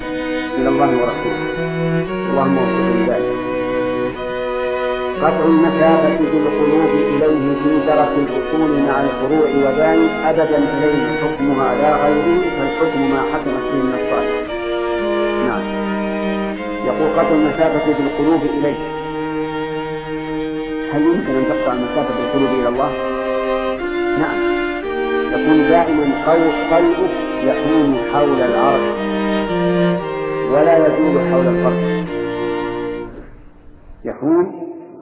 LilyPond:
<<
  \new Staff \with { instrumentName = "violin" } { \time 4/4 \tempo 4 = 58 fis''2 cis''4 b'4 | dis''4 cis''4 b'4 cis''4 | dis''4 f''4 fis''4 f''4~ | f''4 dis''4 d''4 dis''4 |
f''2 g''2~ | g''2 dis''4 f''4 | g''4 f''4 dis''4 d''4 | dis''8 d''8 c''2 ais'4 | }
  \new Staff \with { instrumentName = "violin" } { \time 4/4 b'2 ais'4 fis'4 | b'4 ais'4 gis'4 fis'4~ | fis'4 gis'4 ais'4 b'4 | ais'4 fis'8 gis'8 ais'2 |
c''4 ais'2.~ | ais'8 c''8 d''4 c''4 f'4 | g'8 a'8 ais'4. a'8 ais'4~ | ais'2~ ais'8 a'8 f'4 | }
  \new Staff \with { instrumentName = "viola" } { \time 4/4 dis'8 e'8 fis'4. e'8 dis'4 | fis'4. e'8 dis'4 cis'4 | b2 dis'2 | d'4 dis'4 f'4 dis'4~ |
dis'4 d'4 dis'2~ | dis'4 d'4 g'4 f'4 | ais8 c'8 d'4 dis'4 f'4 | dis'8 f'8 g'4 f'8. dis'16 d'4 | }
  \new Staff \with { instrumentName = "cello" } { \time 4/4 b4 dis8 e8 fis4 b,4 | b4 fis4 gis4 ais4 | b4 gis4 dis4 gis4 | ais4 b4 ais8 gis8 g4 |
gis4 ais4 dis2 | dis'4 b4 c'4 d'4 | dis'4 ais4 c'4 ais8 gis8 | g8 f8 dis4 f4 ais,4 | }
>>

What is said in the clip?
إلى الله ورسوله. اللهم وفقنا ذلك. قطع المسافة بالقلوب إليه في درك الأصول مع الفروع ودان أبدا إليه حكمها لا غيره فالحكم ما حكمت به النصان نعم. يقول قطع المسافة بالقلوب إليه. هل يمكن أن تقطع المسافة بالقلوب إلى الله؟ نعم. يكون دائما قلبك يحوم حول العرش ولا يجول حول الفرش. يحوم